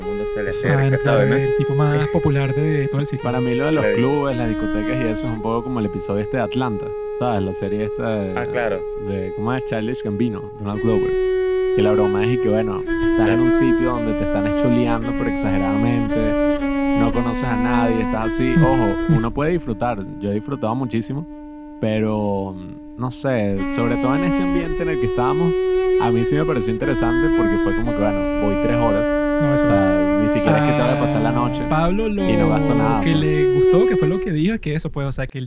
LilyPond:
\new Staff \with { instrumentName = "viola" } { \time 4/4 \tempo 4 = 56 gis'2. ais'4 | dis'4 gis'2.~ | gis'2 fis'2 | e'4 d'4 cis'4 d'8 cis'8 |
b4 e'4 d'2~ | d'2 cis'4 fis'4~ | fis'4 e'4 d'2~ | d'2 cis'4 fis'4 | }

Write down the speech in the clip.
el mundo se le acerca, Bueno, claro, ¿sabes? no? el tipo más popular de todo el sitio. Para mí lo de los Claro. clubes, las discotecas y eso es un poco como el episodio este de Atlanta, ¿sabes? La serie esta de, Ah, claro. de ¿cómo es? Childish Gambino, Donald Glover. Que la broma es y que, bueno, estás en Claro. un sitio donde te están eschuleando, pero exageradamente, no conoces a nadie, estás así. Ojo, uno puede disfrutar. Yo he disfrutado muchísimo, Pero, mm, no sé, sobre todo en este ambiente en el que estábamos, a mí sí me pareció interesante porque fue como que, bueno, voy tres horas. No, O eso. sea, ni siquiera es que te vaya a pasar la A noche. Pablo lo y no gasto nada, que pues. le gustó, que fue lo que dijo, es que eso, pues, o sea, que él